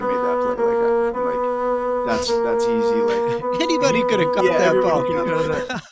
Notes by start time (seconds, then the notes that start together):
0.00 B3
0.57 A#3
1.12 B3
2.26 A#3
3.40 B3